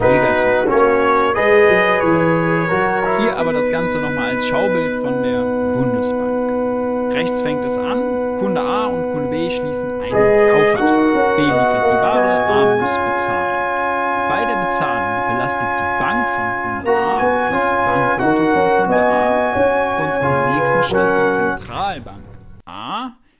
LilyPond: <<
  \new Staff \with { instrumentName = "trumpet" } { \time 4/4 \tempo 4 = 89 b'4 cis''4 dis''4 cis''4~ | cis''4 b'2~ b'8 fis''8~ | fis''1~ | fis''2. dis''4 |
fis''2 gis''2~ | gis''1~ | gis''4 ais''8 gis''4. fis''4 | gis''2. fis''4 | }
  \new Staff \with { instrumentName = "horn" } { \time 4/4 fis'2 b'2 | ais'4 b'2.~ | b'1~ | b'1 |
ais'4 dis''2 cis''4~ | cis''1~ | cis''2~ cis''8 b'8 ais'4 | dis''4 cis''4. b'8 ais'4 | }
  \new Staff \with { instrumentName = "trombone" } { \time 4/4 dis'4 cis'4 gis'2 | fis'8 e'8 dis'2.~ | dis'1~ | dis'2. gis'4 |
fis'2. f'4~ | f'1~ | f'4 fis'4 f'4 fis'4~ | fis'2 f'4 cis'4 | }
  \new Staff \with { instrumentName = "tuba" } { \time 4/4 b4 ais4 gis8 fis8 e4 | fis4 b2.~ | b1~ | b2. gis4 |
dis'8 cis'8 b8 ais8 b8 gis8 cis'4~ | cis'1~ | cis'4 ais8 b8 cis'4 dis'8 cis'8 | b4 cis'4 cis4 fis4 | }
>>